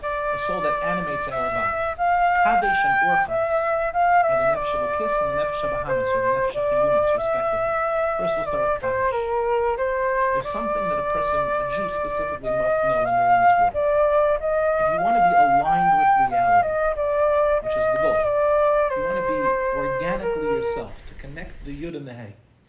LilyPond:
\new Staff \with { instrumentName = "flute" } { \time 4/4 \tempo 4 = 92 d''2 e''4 f''4 | g''4 e''4 f''8 e''8 d''4~ | d''4 c''4 d''4 e''4~ | e''4 d''8 c''8 ais'4 c''4 |
d''2. dis''4 | f''4 d''4 dis''4 f''4 | g''4 f''8 dis''8 d''4 dis''4 | d''4 c''2 ais'4 | }